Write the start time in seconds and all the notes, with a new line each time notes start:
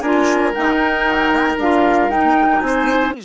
0.00 D4 F4 A#4 G#5
0.53 D#4 G5
1.57 D4 F4 F5
2.08 D#4 G5
2.60 C4 C5 G#5